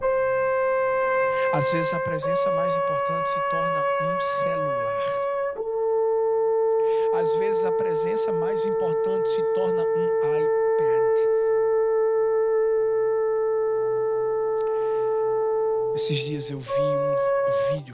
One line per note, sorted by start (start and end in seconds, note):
0.01 2.21 C5
2.21 5.55 C#5
5.56 16.66 A4
16.66 17.77 C#5